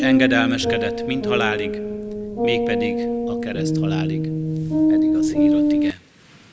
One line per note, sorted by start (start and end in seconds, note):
0.00 0.59 C4
0.63 1.20 A#3
1.20 2.36 G#3
2.36 3.53 A#3
3.53 4.70 D#3
4.70 5.29 D#4
5.34 5.90 D4